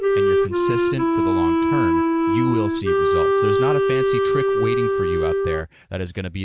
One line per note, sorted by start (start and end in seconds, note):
0.00 0.47 G4
0.49 0.95 F4
0.95 2.82 E4
2.82 5.63 G4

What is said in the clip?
and you're consistent for the long term, you will see results. There's not a fancy trick waiting for you out there that is going to be